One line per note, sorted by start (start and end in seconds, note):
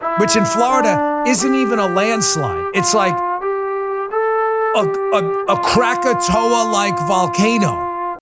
0.01 0.69 E4
0.69 1.38 D4
1.39 2.74 G4
2.74 3.41 F4
3.41 4.09 G4
4.11 4.79 A4
4.79 5.46 G4
5.46 8.19 F4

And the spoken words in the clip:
which in Florida isn't even a landslide. It's like a, a, a Krakatoa like volcano.